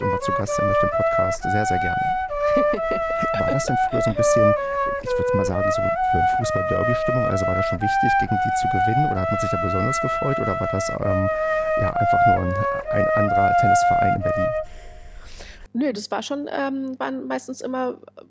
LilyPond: \new Staff \with { instrumentName = "flute" } { \time 4/4 \tempo 4 = 131 b'8 cis''8 d''4 e''4 fis''4~ | fis''4 d''4 e''2 | fis''8 e''8 d''4 cis''4 b'4 | dis''8 e''8 fis''4 dis''2 |
e''4 g''4 fis''2 | e''1 | dis''2 f''4 cis''4 | dis''4 f''2 dis''4 | }